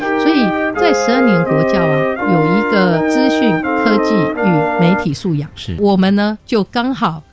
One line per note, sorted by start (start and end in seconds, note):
0.00 0.73 D#4
0.00 0.73 G4
0.00 0.36 A#4
0.00 0.72 G5
0.38 0.74 D#5
0.74 1.10 G#3
0.74 1.47 G#4
0.74 2.19 C5
0.74 1.46 F5
1.12 1.45 A#3
1.45 2.17 C4
1.45 2.18 G4
1.45 2.15 D#5
2.15 2.91 D4
2.15 2.89 F4
2.15 3.63 A#4
2.15 2.88 F5
2.89 3.62 D#4
2.89 4.34 D#4
2.89 3.63 G5
3.62 4.34 C4
3.62 4.36 A4
3.62 3.98 F5
3.98 4.34 D#5
4.34 5.06 A#3
4.34 5.07 D4
4.34 5.10 A#4
4.34 5.08 F5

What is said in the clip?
所以。在十二年国教啊，有一个资讯科技与媒体素养，是我们呢就刚好。